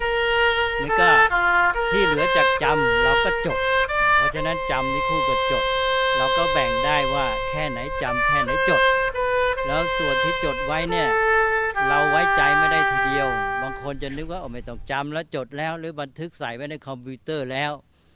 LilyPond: \new Staff \with { instrumentName = "oboe" } { \time 4/4 \tempo 4 = 138 ais'2 a'4 f'4 | ais'4 c''4 ais'2 | c''4 d''4 c''2~ | c''1~ |
c''2~ c''8 d''4 c''8~ | c''4 b'4 c''2~ | c''4 a'2 g'4~ | g'1 | }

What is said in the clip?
นี่ก็ที่เหลือจากจำเราก็จดเพราะฉะนั้นจำนี่คู่กับจดเราก็แบ่งได้ว่าแค่ไหนจำแค่ไหนจดแล้วส่วนที่จดไว้เนี่ยเราไว้ใจไม่ได้ทีเดียวบางคนจะนึกว่าโอ้ไม่ต้องจำแล้วจดแล้ว หรือบันทึกใส่ไว้ในคอมพิวเตอร์แล้ว